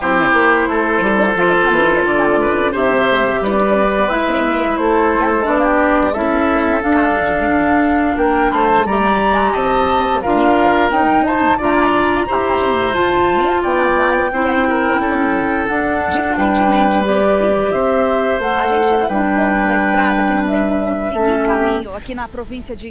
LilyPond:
<<
  \new Staff \with { instrumentName = "flute" } { \time 4/4 \tempo 4 = 88 c''2. d''4 | e''4 d''4 e''4 c''4 | d''4 e''4 f''2 | g''8 a''8 ais''4 a''4 f''4 |
g''8 a''8 ais''2 a''4 | g''2. fis''4 | g''4 d''4 e''4 fis''4 | g''2 e''2 | }
  \new Staff \with { instrumentName = "oboe" } { \time 4/4 g'4 a'2~ a'8 b'8 | c''4 b'2 a'4~ | a'16 g'8. a'2. | ais'8 c''8 d''4 dis''4 ais'4~ |
ais'8 c''8 d''4 c''2 | d''4 c''8 ais'8 a'2 | b'2 c''2 | b'2. a'8 g'8 | }
  \new Staff \with { instrumentName = "clarinet" } { \time 4/4 e'2 f'2 | g'2 e'2 | d'4 e'4 d'2~ | d'4 g'2 f'4 |
dis'4 f'4 g'4 f'4~ | f'4 e'2 d'4~ | d'4 g'2 a'4 | d'2. cis'4 | }
  \new Staff \with { instrumentName = "bassoon" } { \time 4/4 c'8 ais8 a8 g8 f8 e8 d4 | c4 g4 gis4 a4 | b4 cis'4 d'2 | ais8 a8 g4 c'4 d'4 |
dis'4 d'4 e'4 f'4 | b4 c'4 cis'4 d'4 | g2 c'4 a4 | g2. a4 | }
>>